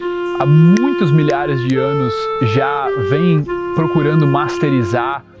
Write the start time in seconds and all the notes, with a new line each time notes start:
0.00 F4
1.72 A4
2.83 G4
3.46 F4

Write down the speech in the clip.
há muitos milhares de anos, já vem procurando masterizar